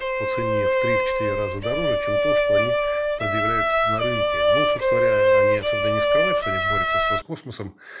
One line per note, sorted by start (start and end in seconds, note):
0.00 1.59 C5
1.62 3.19 D5
3.19 3.98 E5
3.98 4.78 D5
4.80 5.60 C5
5.62 6.41 D5
6.41 7.21 E5